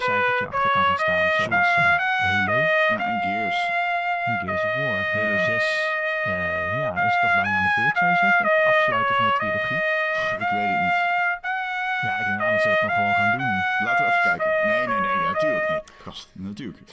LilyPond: \new Staff \with { instrumentName = "trumpet" } { \time 4/4 \tempo 4 = 121 b'4 cis''4 dis''4 f''4 | fis''4 dis''4 f''2~ | f''4 dis''2.~ | dis''2 f''4 gis''4 |
f''4 dis''4 cis''4 dis''4~ | dis''4 f''2 fis''4~ | fis''4 dis''4 f''4 fis''4 | f''4 dis''4 cis''4 dis''4 | }